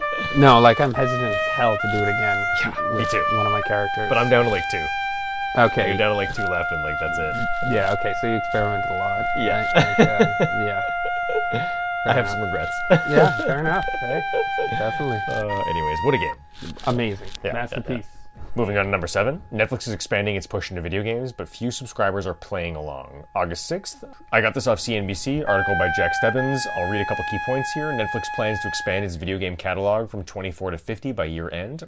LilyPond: \new Staff \with { instrumentName = "trumpet" } { \time 4/4 \tempo 4 = 66 d''4 dis''4 f''4 d''4 | g''2. f''4~ | f''1~ | f''2. g''4~ |
g''4 ais''4 gis''2~ | gis''1~ | gis''1 | g''4 gis''2. | }